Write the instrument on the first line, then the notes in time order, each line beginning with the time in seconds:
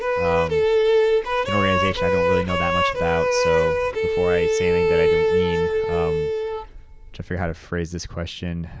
violin
0.00 B4
0.49 A4
1.25 B4
1.45 C#5
1.95 B4
2.48 C#5
2.94 B4
3.94 A4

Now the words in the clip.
um, an organization I don't really know that much about. So before I say anything that I don't mean, um, to figure out how to phrase this question.